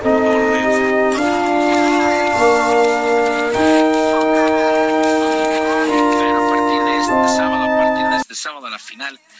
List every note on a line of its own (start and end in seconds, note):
0.00 1.15 C4
0.00 1.18 D#4
0.00 0.60 A4
0.00 1.17 D#5
0.62 1.20 G4
1.15 2.33 D4
1.15 2.36 F4
1.15 3.52 F5
1.21 3.51 D4
2.36 3.53 A#3
2.36 7.06 A#4
3.51 5.87 D#4
3.51 5.89 D#4
3.51 5.88 G5
5.88 7.06 D4
5.88 7.34 F4
5.88 7.07 A#5
7.07 8.23 C4
7.07 8.23 D#5
7.07 8.23 A5
7.34 8.23 D#4